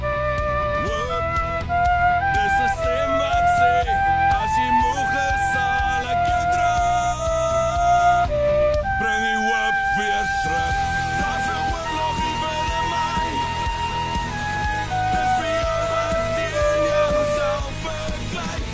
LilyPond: \new Staff \with { instrumentName = "flute" } { \time 4/4 \tempo 4 = 109 d''2 e''4 f''4 | g''4 e''4 f''4 g''4 | a''4 g''2 f''4~ | f''4 e''4 f''4 d''4 |
g''1~ | g''4. ais''2~ ais''8~ | ais''2 gis''4 fis''4 | e''2 d''2 | }